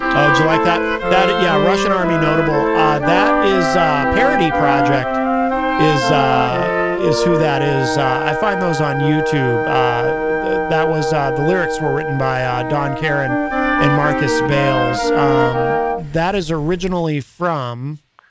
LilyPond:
<<
  \new Staff \with { instrumentName = "flute" } { \time 4/4 \tempo 4 = 120 c''2 f''4 d''4 | e''4 c''4 d''4 e''4 | g''4 f''4 e''8 f''8 g''4 | f''4 dis''4 d''4 g''4~ |
g''1~ | g''1~ | g''4. f''8 g''2~ | g''4 f''2 g''4 | }
  \new Staff \with { instrumentName = "oboe" } { \time 4/4 g'4 a'8 b'8 c''2 | b'4 a'4 g'2~ | g'2. c''4~ | c''4 a'4 ais'2~ |
ais'1~ | ais'1~ | ais'2. d''4 | g'4 c''4 ais'2 | }
  \new Staff \with { instrumentName = "clarinet" } { \time 4/4 e'2 a'4 g'4 | e'2 d'4 c'4~ | c'4 d'4 c'4 dis'4 | c'4 f'2 dis'4~ |
dis'1~ | dis'1~ | dis'2. d'4 | dis'2 d'4 ais4 | }
  \new Staff \with { instrumentName = "bassoon" } { \time 4/4 c'8 b8 a4 f4 g4 | gis4 a4 b4 c'4 | e4 b4 c'2 | a4 f4 ais4 dis'4~ |
dis'2 dis2~ | dis1~ | dis4 dis'4. d'8 c'8 b8 | c'8 ais8 gis4 ais4 dis4 | }
>>